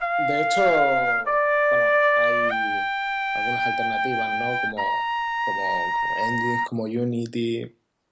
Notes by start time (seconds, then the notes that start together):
0.00 F5
1.25 D5
2.50 G5
4.76 A#5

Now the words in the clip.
de hecho, bueno, hay algunas alternativas, ¿no? Como, como, como engines, como Unity,